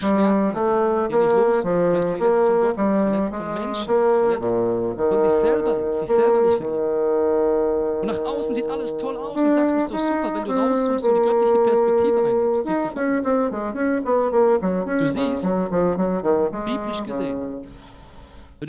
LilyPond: \new Staff \with { instrumentName = "bassoon" } { \time 4/4 \tempo 4 = 109 g4 a4 ais4 f4 | ais4 g4 gis4 ais4 | ais,4 dis2 ais4 | dis1~ |
dis4 d'4 dis'4 c'4 | ais2. dis'8 cis'8 | c'8 gis8 cis'8 b8 ais8 fis8 cis'8 cis8 | fis8 f8 fis8 dis8 gis4 cis4 | }